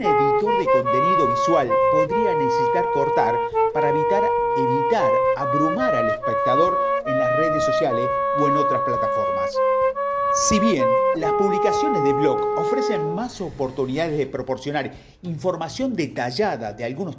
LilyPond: \new Staff \with { instrumentName = "saxophone" } { \time 4/4 \tempo 4 = 145 gis'4 ais'8 c''8 cis''2 | c''4 ais'2.~ | ais'8 a'8 ais'2. | c''4 cis''4 dis''4 cis''4~ |
cis''4 dis''2 cis''4~ | cis''2. c''4 | cis''2 c''4 gis'4~ | gis'1 | }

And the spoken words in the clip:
editor de contenido visual podría necesitar cortar para evitar, evitar abrumar al espectador en las redes sociales o en otras plataformas. Si bien las publicaciones de blog ofrecen más oportunidades de proporcionar información detallada de algunos